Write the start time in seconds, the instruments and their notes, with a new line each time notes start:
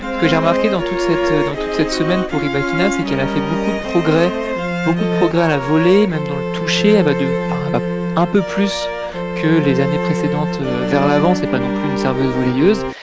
0.00 cello G#3, viola C4, violin C5 F5
0.41 violin D#5
0.75 cello A#3, viola F4, violin A#4 C#5
1.51 cello C4, viola D#4, violin G#4 D#5
1.91 violin F#4
2.29 cello C#4, viola C#4, violin F4 F5
3.01 cello G3, violin A#4 D#5
3.82 cello A3, viola C4, violin C5
4.55 cello F3, viola F4, violin F5
4.95 violin A4 D#5
5.30 cello A#3, violin A#4 C#5
6.10 cello F3, violin A4 C5
8.36 cello A#3, violin A#4 D5
9.12 cello F3, violin A4 C5
10.62 cello F#3, viola D4, violin D5
11.43 cello G3, violin G4 A#4
12.14 cello C3, viola D#4
12.56 viola C4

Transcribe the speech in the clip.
Ce que j'ai remarqué dans toute cette, dans toute cette semaine pour Rybakina, c'est qu'elle a fait beaucoup de progrès beaucoup de progrès à la volée, même dans le toucher. Elle va, de, enfin, elle va un peu plus que les années précédentes euh, vers l'avant. C'est pas non plus une serveuse volleyeuse.